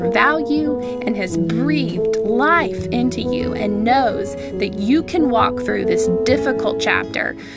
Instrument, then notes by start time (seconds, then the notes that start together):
tuba
0.00 A#3
0.64 B3
1.29 E3
1.95 A3
2.25 G#3
2.58 F#3
3.22 B3
3.87 C#4
4.51 F#3
5.17 B3
5.81 A3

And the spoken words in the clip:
value and has breathed life into you and knows that you can walk through this difficult chapter